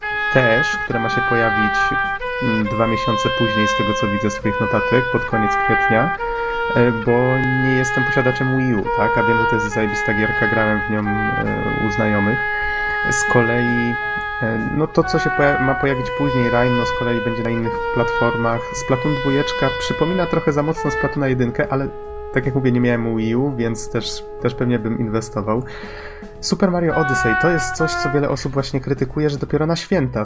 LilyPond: \new Staff \with { instrumentName = "oboe" } { \time 4/4 \tempo 4 = 68 gis'4 g'4. b'8 c''4~ | c''4 b'4 g'4 ais'4 | gis'2 ais'4 gis'4~ | gis'8 g'8 gis'2.~ |
gis'4 fis'4 b'2 | ais'4 b'2~ b'8 a'8 | gis'1~ | gis'2~ gis'8 fis'4 f'8 | }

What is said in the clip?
też, które ma się pojawić mm, dwa miesiące później, z tego co widzę z Twoich notatek, pod koniec kwietnia, bo nie jestem posiadaczem Wii U, tak? A wiem, że to jest zajebista gierka, grałem w nią e, u znajomych. Z kolei, e, no to co się poja ma pojawić później, Rime, no z kolei będzie na innych platformach. Splatoon 2 przypomina trochę za mocno Splatoona 1, ale tak jak mówię, nie miałem Wii U, więc też, też pewnie bym inwestował. Super Mario Odyssey to jest coś, co wiele osób właśnie krytykuje, że dopiero na święta,